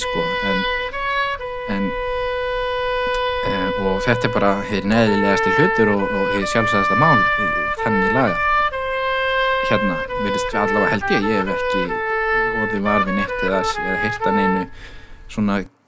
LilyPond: \new Staff \with { instrumentName = "oboe" } { \time 4/4 \tempo 4 = 131 b'2 cis''4 b'4~ | b'1~ | b'2. a'4~ | a'4 b'4 d''2~ |
d''4 a'4 d''4 c''4~ | c''2 b'4 a'4 | g'8 a'8 b'4 a'2 | d''8 cis''8 b'8 a'8 gis'4 a'4 | }